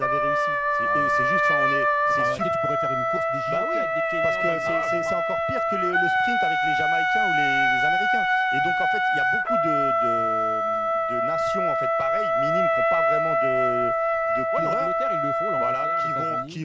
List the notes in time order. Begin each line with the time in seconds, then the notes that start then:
0.00 D5
2.39 E5
5.92 F#5
9.45 E5